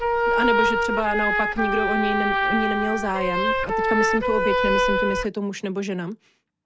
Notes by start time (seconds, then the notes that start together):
0.00 A#4
1.02 G#4
1.56 G4
3.14 C5
3.67 A4
4.21 B4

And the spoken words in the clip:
a nebo že třeba naopak nikdo o něj ne, o ní neměl zájem, a teďka myslím tu oběť, nemyslím tím, jestli je to muž nebo žena,